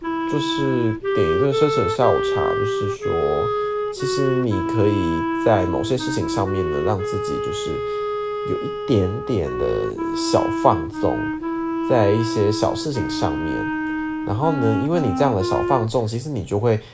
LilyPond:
\new Staff \with { instrumentName = "clarinet" } { \time 4/4 \tempo 4 = 121 e'2 g'4 a'4 | g'2 gis'2 | fis'4 e'2. | dis'8 e'8 fis'4 gis'2~ |
gis'2. fis'4 | e'2 dis'4 e'4~ | e'2 dis'2~ | dis'4 cis'4 c'4 f'4 | }